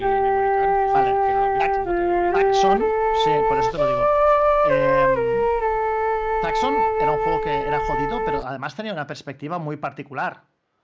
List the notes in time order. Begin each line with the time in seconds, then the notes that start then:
0.00 G4
1.85 F4
2.31 G4
2.79 A4
3.76 D5
4.69 C5
5.15 A#4
5.60 A4